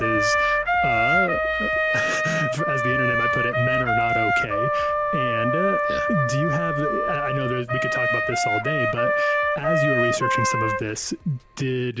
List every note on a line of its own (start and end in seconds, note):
0.00 0.64 D5
0.66 1.28 F5
1.28 2.56 D#5
2.58 3.52 D5
3.52 3.84 D#5
3.86 4.49 F5
4.49 7.68 D5
7.68 8.31 D#5
8.31 8.63 F5
8.63 8.95 D#5
8.96 9.60 D5
9.63 10.20 D#5
10.20 10.84 C5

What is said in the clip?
is uh, as the internet might put it, men are not okay. And uh, Yeah. do you have? I know there's, we could talk about this all day, but as you were researching some of this, did